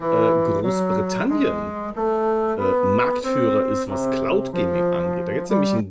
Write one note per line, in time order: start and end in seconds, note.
0.00 0.62 E3
0.62 1.27 F#3
1.28 1.93 G#3
1.95 2.57 A3
2.57 3.22 B3
3.22 3.87 C4
3.87 4.52 C3
4.52 5.48 F3
5.48 5.81 G3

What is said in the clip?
äh, Großbritannien äh, Marktführer ist, was Cloud Gaming angeht. Da gibt es nämlich einen